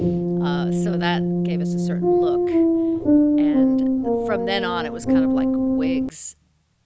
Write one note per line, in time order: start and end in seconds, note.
0.00 2.02 F3
2.02 2.49 F4
2.49 3.00 E4
3.04 3.52 D4
3.52 4.03 C4
4.03 5.05 A#3
5.06 6.08 C4